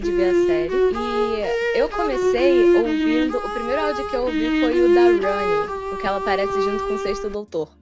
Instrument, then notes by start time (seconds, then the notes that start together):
viola
0.02 F4
0.69 F#4
0.93 G#4
1.43 A#4
1.91 G#4
2.12 F#4
2.38 F4
2.84 D#4
3.29 G#4
4.27 D#4
4.71 F4
5.22 G#4
5.67 G4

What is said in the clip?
de ver a série. E eu comecei ouvindo. O primeiro áudio que eu ouvi foi o da Runny, o que ela aparece junto com o Sexto Doutor.